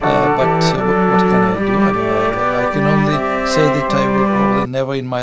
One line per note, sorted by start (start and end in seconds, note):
0.00 0.39 D3
0.00 0.39 F#4
0.00 0.77 A4
0.00 3.11 D5
0.39 0.76 E3
0.39 0.78 G4
0.76 1.54 F#3
0.76 1.55 D4
0.76 1.56 A4
1.55 1.94 G3
1.55 4.30 G4
1.55 3.50 D5
1.94 2.33 A3
2.33 2.72 B3
2.72 3.11 G3
3.11 3.87 C4
3.11 3.88 E5
3.50 4.26 C5
3.87 4.65 G3
3.87 4.65 D5
4.26 4.65 F4
4.26 4.65 B4